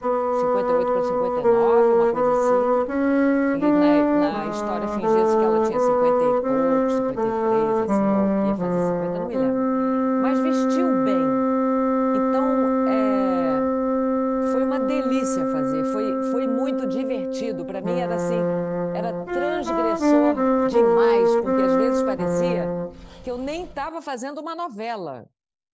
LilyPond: \new Staff \with { instrumentName = "bassoon" } { \time 4/4 \tempo 4 = 84 b2 ais4 b4 | cis'4 d'4 gis4 a4 | b4 c'4 a4 g4 | f4 c'2.~ |
c'1~ | c'1~ | c'4 f2 f'8 e'8 | d'8 c'8 ais4 c'4 f4 | }